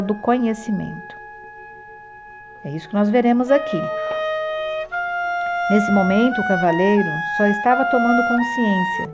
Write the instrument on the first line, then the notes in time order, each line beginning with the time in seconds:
clarinet
0.00 G#5
3.46 D#5
4.90 F5
6.30 F#5
6.67 A#5
6.96 G#5
7.68 F5
8.38 A#5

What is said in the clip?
do conhecimento? É isso que nós veremos aqui. Nesse momento, o cavaleiro só estava tomando consciência